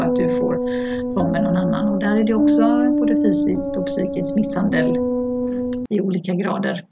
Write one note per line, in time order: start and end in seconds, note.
0.00 1.18 B3
1.19 2.35 C#4
2.35 3.52 D4
3.53 4.71 C#4
4.71 5.86 B3